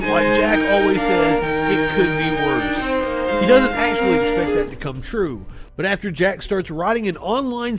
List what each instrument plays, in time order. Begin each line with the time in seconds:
0.00 cello G#3, viola D#4, violin C5 G#5
0.46 cello D#4, violin A#4 G5
0.94 cello A#3, viola D4, violin F5
1.41 cello D#3, viola D#4, violin G5
2.35 cello D#4
2.57 cello D4
2.80 cello C4, violin C5
3.03 cello A#3
3.25 cello G#3, violin F5
3.73 cello A#3, viola D4, violin A#4
3.97 viola C4
4.20 viola D4
4.45 violin G#4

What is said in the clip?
Like Jack always says, it could be worse. He doesn't actually expect that to come true, but after Jack starts writing an online